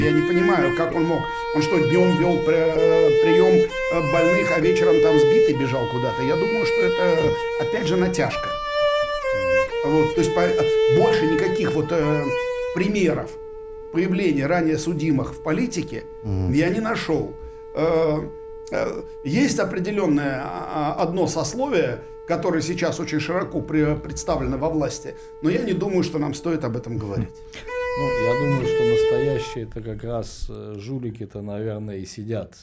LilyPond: \new Staff \with { instrumentName = "violin" } { \time 4/4 \tempo 4 = 65 f'4 ais'2 a'4 | c''4 a'4 ais'2~ | ais'4 d''4 c''8 ais'8 a'4~ | a'4 b'4 a'2~ |
a'1~ | a'1~ | a'1~ | a'2 b'4 a'4 | }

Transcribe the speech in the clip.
Я не понимаю, как он мог. Он что, днем вел при, прием э, больных, а вечером там сбитый бежал куда-то? Я думаю, что это, опять же, натяжка. Угу. Вот, то есть, по, больше никаких вот э, примеров появления ранее судимых в политике mm. я не нашел. Э, э, есть определенное а, а, одно сословие, которое сейчас очень широко представлено во власти, но я не думаю, что нам стоит об этом говорить. Ну, я думаю, что настоящие это как раз э, жулики-то, наверное, и сидят.